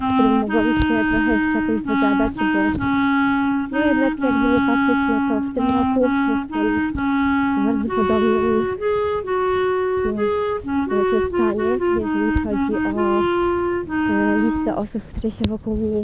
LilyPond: \new Staff \with { instrumentName = "clarinet" } { \time 4/4 \tempo 4 = 130 c'4 dis'2. | cis'4 dis'4 cis'2 | dis'4 cis'2. | c'4 cis'4 dis'4 cis'4~ |
cis'4 fis'2 gis'4 | fis'2 gis'4 cis'8 fis'8~ | fis'8 f'8 fis'8 f'8 dis'4 cis'8 dis'8 | f'2 dis'2 | }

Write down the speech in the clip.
którym mogłam się trochę jeszcze jakoś wygadać, bo no jednak jakby nie patrzeć, no to w tym roku jestem w bardzo podobnym no, powiedzmy stanie, jeżeli chodzi o e, listę osób, które się wokół mnie